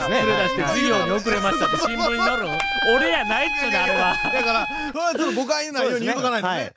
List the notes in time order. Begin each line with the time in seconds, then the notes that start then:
0.00 C5
0.60 C#5
1.25 D#5
1.84 F5
2.45 G5
3.08 G#5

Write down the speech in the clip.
そうですね。連れ出して授業に遅れましたって新聞に載るん 俺やないっちゅうね、あれは。だから、それはちょっと誤解ないように言うとかないとね。